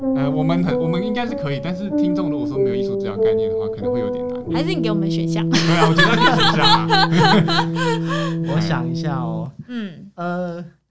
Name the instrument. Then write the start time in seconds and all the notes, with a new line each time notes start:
tuba
0.00 C4
0.67 B3
1.28 C#4
1.90 D4
2.53 G3
3.16 A3
3.82 B3
4.46 E3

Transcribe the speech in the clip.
呃，我们很我们应该是可以，但是听众如果说没有艺术治疗概念的话，可能会有点难。还是你给我们选项？对啊，我觉得可以选项啊。我想一下哦，嗯呃，